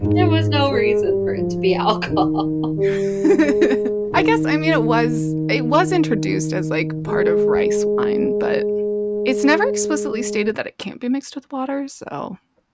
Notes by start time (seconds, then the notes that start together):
0.00 G#2
0.70 G#3
1.05 G3
1.36 F3
2.08 D#3
2.76 G3
3.43 G#3
4.12 D#3
7.07 G#3